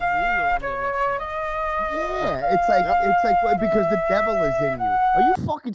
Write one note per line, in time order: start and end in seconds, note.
0.00 0.59 F5
0.61 1.19 C#5
1.19 2.37 D#5
2.40 3.57 F5
3.57 4.76 E5
4.77 5.35 F#5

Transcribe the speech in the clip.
ruler on their left hand. Yeah, it's like Yep. it's like because the devil is in you. Are you fucking